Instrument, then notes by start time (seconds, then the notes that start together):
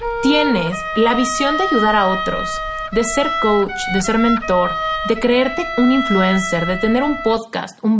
oboe
0.00 A#4
0.71 D#5
2.91 E5
3.68 F#5
4.03 E5
4.40 D#5
5.14 E5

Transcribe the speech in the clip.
tienes la visión de ayudar a otros, de ser coach, de ser mentor, de creerte un influencer, de tener un podcast, un